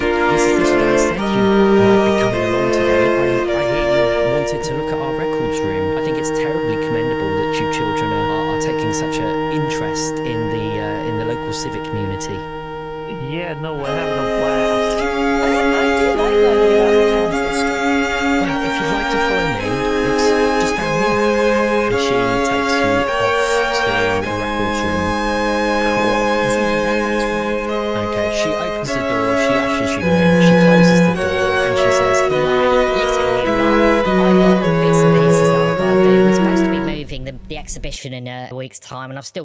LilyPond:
<<
  \new Staff \with { instrumentName = "violin" } { \time 4/4 \tempo 4 = 52 ais'8 c''8 dis''2 d''4 | g''1~ | g''1 | dis''4 f''4 dis''4 f''4 |
g''4 gis''2 f''4 | g''4 gis''2. | dis''4 e''4 gis''4 fis''8 e''8 | dis''4 e''8 dis''8 cis''2 | }
  \new Staff \with { instrumentName = "violin" } { \time 4/4 f'4 ais'4 c''4 ais'4~ | ais'1~ | ais'1 | gis'1 |
ais'4 gis'4 c''4 cis''4~ | cis''4 c''2.~ | c''4 cis''4 b'4 cis''4 | b'2. ais'4 | }
  \new Staff \with { instrumentName = "viola" } { \time 4/4 d'4 g'4 f'2 | dis'1~ | dis'1~ | dis'4 cis'4 gis4 cis'4~ |
cis'4 dis'4 gis'2 | ais'4 dis'2. | gis'2. fis'4~ | fis'4 e'8 fis'8 gis'4 fis'8 e'8 | }
  \new Staff \with { instrumentName = "cello" } { \time 4/4 ais8 a8 g4 a4 ais4 | dis1~ | dis1 | c'4 cis'4 c'4 cis'4 |
ais4 c'4 gis4 cis'4 | ais4 gis2.~ | gis4 cis'4 f4 ais4 | b8 ais8 gis8 fis8 e4 fis4 | }
>>